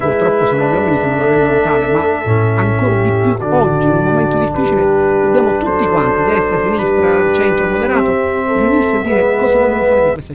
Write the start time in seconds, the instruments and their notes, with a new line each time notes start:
0.00 tuba G#3, trombone E4, horn B4, trumpet E5
0.58 trombone D4
1.14 tuba A3, horn A4
2.25 tuba A2, trombone C#4
2.83 horn G4
3.36 tuba D3, trombone D4, horn F#4, trumpet D5
4.54 tuba G3, horn G4, trumpet B4
5.64 tuba F#3, horn A4, trumpet C5
6.78 tuba G3, horn G4, trumpet B4
7.91 tuba C4, trombone C4, trumpet E5
8.47 horn A4
9.04 tuba G#3, trombone B3, horn B4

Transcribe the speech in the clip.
purtroppo sono gli uomini che non la rendono tale, ma ancora di più oggi, in un momento difficile, dobbiamo tutti quanti, destra, sinistra, centro, moderato, riunirsi a dire cosa vogliamo fare di questa